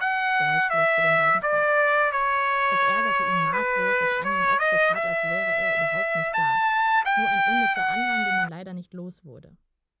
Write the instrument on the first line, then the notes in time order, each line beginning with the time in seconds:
trumpet
0.00 F#5
0.70 E5
1.42 D5
2.12 C#5
3.52 B4
4.24 C#5
4.59 D#5
4.94 E5
6.33 A5
7.05 G5
7.75 F#5